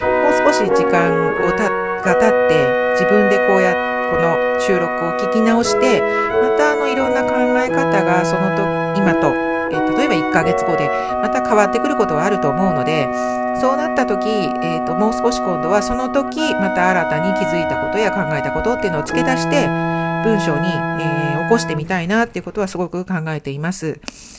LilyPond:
<<
  \new Staff \with { instrumentName = "trumpet" } { \time 4/4 \tempo 4 = 88 b'4 cis''2 dis''4~ | dis''1~ | dis''16 e''4 fis''2 gis''8.~ | gis''2~ gis''16 fis''4 e''8.~ |
e''16 dis''2.~ dis''8.~ | dis''1 | fis''1 | gis''1 | }
  \new Staff \with { instrumentName = "horn" } { \time 4/4 fis'4. gis'8 ais'4 b'4~ | b'1~ | b'4~ b'16 cis''4 b'4.~ b'16~ | b'2.~ b'16 cis''8.~ |
cis''16 b'2.~ b'8.~ | b'1~ | b'1~ | b'1 | }
  \new Staff \with { instrumentName = "trombone" } { \time 4/4 dis'4 cis'4 fis'2~ | fis'1~ | fis'16 e'2 dis'4 e'8.~ | e'2~ e'16 fis'4.~ fis'16~ |
fis'1~ | fis'1 | dis'1 | e'1 | }
  \new Staff \with { instrumentName = "tuba" } { \time 4/4 b4 ais4 fis4 b4~ | b1~ | b16 gis4 a4 b4 e8.~ | e4~ e16 e'4 dis'4 ais8.~ |
ais16 b2.~ b8.~ | b1~ | b1 | e1 | }
>>